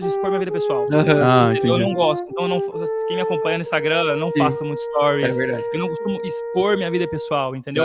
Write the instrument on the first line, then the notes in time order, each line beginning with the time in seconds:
horn
0.00 G4
0.46 G#4
0.90 G4
1.81 F4
2.29 G4
2.71 A4
3.63 A#4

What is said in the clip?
de expor minha vida pessoal. Ah, eu não gosto. Então, não, quem me acompanha no Instagram, eu não Sim. faço muito stories. É verdade. Eu não costumo expor minha vida pessoal, entendeu?